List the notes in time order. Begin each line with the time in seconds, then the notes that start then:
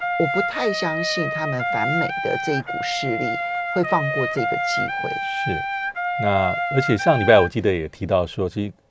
0.00 F5
0.53 D#5
1.59 F5
2.08 G5
2.66 F5
3.83 D#5
4.36 F5
4.88 G5
5.94 F5
6.98 G5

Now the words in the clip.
我不太相信他们反美的这一股势力会放过这个机会。是，那而且上礼拜我记得也提到说，其实